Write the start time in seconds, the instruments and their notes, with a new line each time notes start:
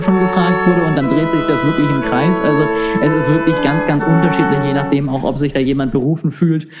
0.00 bassoon F#3, saxophone F#4, oboe A4 C#5
0.99 bassoon G#3, saxophone E4, oboe B4 E5
2.00 bassoon A3, oboe C#5
2.52 oboe A4
3.01 bassoon E3, oboe B4
3.50 saxophone D4, oboe G#4
3.98 bassoon F#3, saxophone C#4, oboe F#4 A4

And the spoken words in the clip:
schon gefragt wurde und dann dreht sich das wirklich im Kreis. Also es ist wirklich ganz, ganz unterschiedlich, je nachdem auch, ob sich da jemand berufen fühlt,